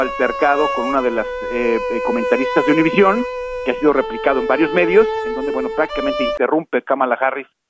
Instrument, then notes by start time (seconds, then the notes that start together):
violin
0.00 C#5
0.97 B4
3.94 A4
5.88 D5